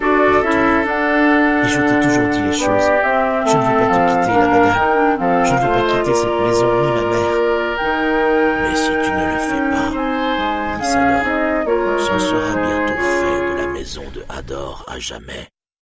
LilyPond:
<<
  \new Staff \with { instrumentName = "flute" } { \time 4/4 \tempo 4 = 139 d''4 e''4 fis''2~ | fis''2 d''4 e''4~ | e''4 f''2 g''4 | f''4. dis''8 d''2~ |
d''2 g''2~ | g''2. gis''4~ | gis''4 f''4 dis''4 cis''4~ | cis''4 c''4 cis''2 | }
  \new Staff \with { instrumentName = "oboe" } { \time 4/4 a'1~ | a'2 g'2 | a'2 ais'2 | a'8. ais'16 c''4 ais'2~ |
ais'1~ | ais'2. c''4~ | c''4 gis'2 ais'4~ | ais'4 gis'2. | }
  \new Staff \with { instrumentName = "clarinet" } { \time 4/4 fis'4 e'4 d'2~ | d'2. c'4~ | c'2 d'4 dis'8 d'8 | c'4 f'2.~ |
f'2 dis'2~ | dis'1~ | dis'4 cis'4 dis'4 f'4 | dis'2 f'2 | }
  \new Staff \with { instrumentName = "bassoon" } { \time 4/4 d'4 cis'4 d'2 | d2 b4 c'4 | a4 f4 ais4 dis4 | f4 a4 ais2~ |
ais2 dis2~ | dis4 dis'4 cis'4 c'4 | gis4 cis'4 c'4 ais8 gis8 | fis8 dis8 gis4 cis2 | }
>>